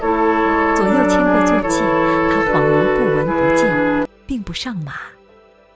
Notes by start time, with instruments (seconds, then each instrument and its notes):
0.00 bassoon A3, clarinet E4, oboe A4, flute C#5
0.44 bassoon G#3
0.83 bassoon F#3, clarinet D4, flute D5
1.24 oboe G#4
1.62 bassoon E3, clarinet E4, oboe A4, flute C#5
2.44 bassoon D3, clarinet F#4, flute B4
3.25 bassoon E3, clarinet E4, oboe G#4
3.67 clarinet D4